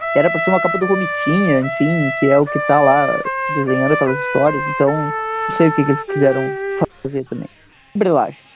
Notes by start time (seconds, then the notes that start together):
0.00 E5
0.81 D5
1.62 E5
2.46 D5
3.24 C5
3.67 D5
4.06 B4
4.46 C5
4.86 A4
6.08 G4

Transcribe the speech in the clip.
era pra ser uma capa do Romitinha, enfim, que é o que tá lá desenhando aquelas histórias. Então, não sei o que, que eles quiseram fazer também. Brilagem.